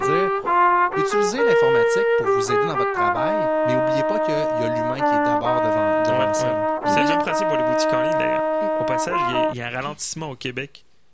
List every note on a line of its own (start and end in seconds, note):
0.00 0.42 G4
0.46 0.91 F4
0.92 1.10 G4
1.10 1.33 G#4
1.37 2.24 A#4
2.24 2.47 G4
2.48 2.70 G#4
2.74 2.96 G4
2.96 3.15 F4
3.15 4.97 D#4
4.98 5.43 D4
5.45 6.81 D#4
6.82 7.27 D4
7.27 9.09 D#4
9.11 9.33 F4
9.33 9.53 D#4